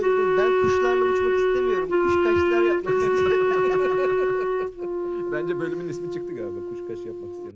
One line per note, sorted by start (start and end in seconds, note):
0.00 1.87 F#4
1.88 2.82 F4
2.83 4.70 F#4
4.70 7.51 F4